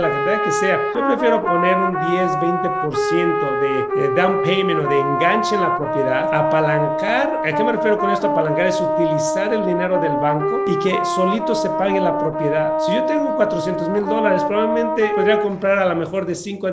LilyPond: \new Staff \with { instrumentName = "trombone" } { \time 4/4 \tempo 4 = 124 gis'2 cis'8 dis'8 f'4 | fis'2 gis'2 | g'2 f'2 | dis'2.~ dis'8 d'8 |
dis'8 f'8 d'8 dis'2~ dis'8~ | dis'8 d'4 g'4 f'4 dis'8~ | dis'8 d'4 dis'2~ dis'8~ | dis'4 d'4 dis'4 gis'4 | }